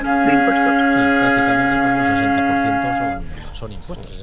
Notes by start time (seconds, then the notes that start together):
0.00 C#3 C#4 G#4 F5